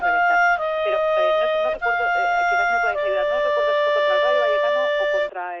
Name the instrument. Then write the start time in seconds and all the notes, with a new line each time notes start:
clarinet
0.00 F5
0.57 D#5
1.81 F5
2.94 D5